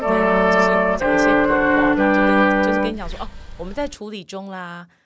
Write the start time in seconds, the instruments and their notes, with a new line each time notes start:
0.00 bassoon F#3, clarinet A3, oboe A4, flute D5
0.99 bassoon D3, clarinet D4, oboe G4, flute C5
1.47 oboe F#4
1.95 bassoon G3, oboe G4, flute B4